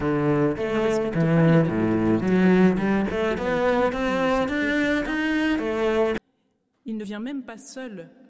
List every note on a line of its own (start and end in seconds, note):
0.00 0.56 D3
0.56 1.12 A3
1.14 1.68 E3
1.68 2.20 A2
2.20 2.77 F#3
2.78 3.06 G3
3.10 3.37 A3
3.37 3.92 B3
3.92 4.48 C4
4.48 5.04 D4
5.05 5.58 D#4
5.58 6.15 A3